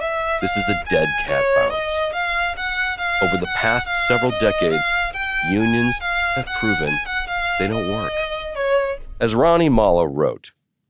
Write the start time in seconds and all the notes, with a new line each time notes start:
0.00 E5
0.40 F5
0.85 G#5
1.27 C#5
1.69 D#5
2.12 F5
2.57 F#5
2.97 F5
3.44 F#5
3.85 F5
4.29 D#5
4.70 F5
5.13 G5
5.59 G#5
6.00 F5
6.46 F#5
6.86 G#5
7.05 F#5
7.27 F5
7.71 D#5
8.55 C#5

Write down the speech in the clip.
this is a dead cat bounce. Over the past several decades, unions have proven they don't work. As Ronnie Malo wrote,